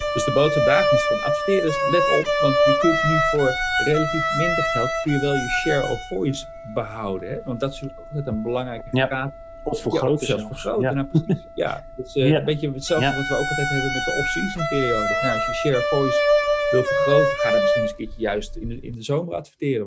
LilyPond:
\new Staff \with { instrumentName = "violin" } { \time 4/4 \tempo 4 = 107 d''2. cis''4 | d''4 e''4 fis''4 e''4~ | e''4 fis''2 e''4~ | e''1~ |
e''1~ | e''2. fis''4~ | fis''2 e''2 | d''2 cis''4 d''4 | }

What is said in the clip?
Dus de boodschap daarvan is van adverteerders, let op, want je kunt nu voor relatief minder geld, kun je wel je share of voice behouden. Hè? Want dat is natuurlijk ook altijd een belangrijke Ja. vraag. Of Ja, vergroten zelfs zelfs. vergroten, Ja. nou precies. Ja, dus, Ja. een beetje hetzelfde wat we ook altijd hebben met de off-season periode. Van, ja, als je share of voice wil vergroten, ga dan misschien eens een keertje juist in de, in de zomer adverteren.